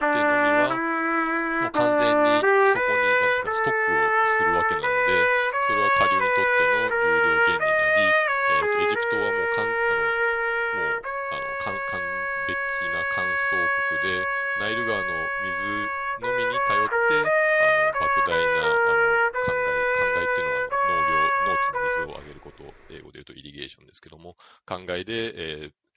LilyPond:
\new Staff \with { instrumentName = "trumpet" } { \time 4/4 \tempo 4 = 87 d'4 e'4. d'4 g'8 | b'4 a'2 b'4 | cis''4 b'4 ais'4 dis''4 | cis''8 gis'8 ais'2. |
cis''1~ | cis''2.~ cis''8 b'8 | cis''8 ais'8 dis''4 cis''8 b'8 ais'4 | b'2 cis''4. b'8 | }